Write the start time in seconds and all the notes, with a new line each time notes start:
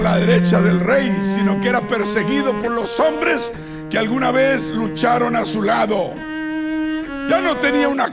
0.00 F3
0.88 G3
1.76 G#3
2.66 A#3
3.54 D#3
6.16 D#4
7.06 C#4
7.50 B3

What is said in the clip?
la derecha del rey, sino que era perseguido por los hombres que alguna vez lucharon a su lado. Ya no tenía una